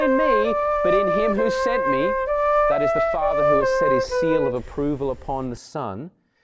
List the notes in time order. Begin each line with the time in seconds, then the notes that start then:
0.00 C5
0.44 D5
1.36 C5
2.26 D5
2.71 E5
3.20 D5
3.60 C5
4.09 B4